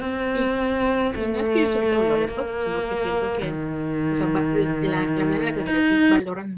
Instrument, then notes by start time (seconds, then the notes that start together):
cello
0.00 C4
1.15 A3
2.28 A#3
3.42 D#3
5.66 D#4